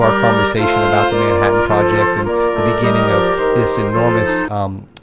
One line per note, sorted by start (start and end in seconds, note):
0.00 0.54 G3
0.00 0.55 G4
0.00 0.55 A#4
0.00 0.56 D5
0.55 1.09 A3
0.55 2.80 F4
0.55 1.39 C5
0.55 1.11 F5
1.09 1.65 A#3
1.09 1.67 D5
1.42 1.68 A#4
1.67 2.23 F3
1.67 2.24 A4
1.67 2.26 C5
2.24 2.52 A#3
2.24 3.92 A#4
2.24 2.83 D5
2.54 2.81 A3
2.80 3.08 G3
2.80 3.92 G4
2.80 3.08 D#5
3.08 3.36 F3
3.08 3.36 D5
3.36 3.93 D#3
3.36 4.48 C5
3.92 4.48 F3
3.92 4.21 F4
3.92 4.48 A4
4.22 4.48 D#4